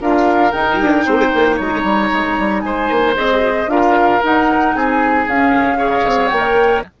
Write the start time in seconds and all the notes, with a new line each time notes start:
0.00 D4 F4 A#4 F5
0.51 D#4 G5
0.81 D4
1.05 C4 C5
1.33 A#3
1.56 G#3 C#5 A#5
1.83 G3
2.12 G#3
2.38 G3
2.60 G#3 C5 G#5
2.90 A#3
3.15 C4 G#4 D#5
3.67 D4 F4 A#4 F5
4.23 D#4 F#5
4.75 C4 G#4 G#5
5.27 C#4 F5
5.77 G#4 C#5
6.05 C4
6.29 A#3 A#4 G5